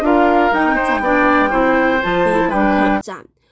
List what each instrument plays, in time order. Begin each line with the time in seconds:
0.00 bassoon D4, clarinet F4, oboe A#4, flute F5
0.52 bassoon D#4, clarinet D#4, flute G5
0.74 oboe C5
1.00 bassoon B3, clarinet D4, oboe D5
1.49 bassoon C4, clarinet E4, oboe C5
2.02 bassoon F3, clarinet F4, flute A5
2.30 clarinet E4
2.49 bassoon G3, clarinet D4, oboe B4, flute G5